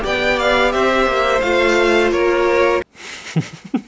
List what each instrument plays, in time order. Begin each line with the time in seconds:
0.00 cello B3, viola G4, violin D5 G5
0.39 violin F5
0.72 cello C4, violin C5 E5
1.06 cello A#3
1.40 cello A3, viola F4, violin F5
2.11 cello A#3, violin A#4 C#5